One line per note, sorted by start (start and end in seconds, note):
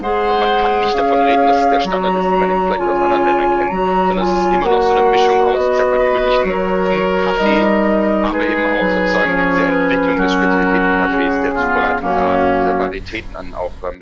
0.00 0.92 G#3
0.00 1.87 G#4
0.00 0.92 C5
0.00 0.93 F#5
0.92 1.84 C#4
0.92 5.98 C#5
0.92 1.86 F5
1.84 2.76 F#3
1.84 2.77 F#4
1.84 2.78 A#5
2.77 3.70 C#3
2.77 3.69 F4
2.77 3.68 G#5
3.68 4.62 F#3
3.68 4.17 F#4
3.68 4.15 A#5
4.17 4.63 F4
4.17 4.64 G#5
4.62 5.55 A#3
4.62 7.39 F#4
4.62 5.53 F#5
5.53 6.44 B3
5.53 6.45 D#5
5.98 6.44 B4
6.44 7.36 F#3
6.44 8.32 A#4
6.44 7.37 C#5
7.37 8.30 G3
7.37 9.23 D#4
7.37 8.29 D#5
8.30 8.76 G#3
8.30 10.16 G#4
8.30 9.23 B4
8.80 9.25 F#3
9.23 10.17 F3
9.23 11.54 C#4
9.23 9.68 C#5
9.68 10.15 B4
10.15 11.08 F#3
10.15 11.54 F#4
10.15 11.07 A#4
11.08 12.01 C#3
11.08 12.00 G#4
11.54 11.99 B3
11.54 12.01 F4
11.99 12.94 F#2
11.99 12.91 A#3
11.99 12.95 C#4
11.99 12.94 F#4